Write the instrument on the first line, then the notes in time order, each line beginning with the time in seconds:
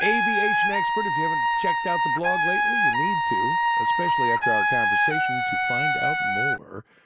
trumpet
0.00 G#5
0.72 A#5
2.23 G#5
2.93 A#5
4.41 G#5
5.11 F#5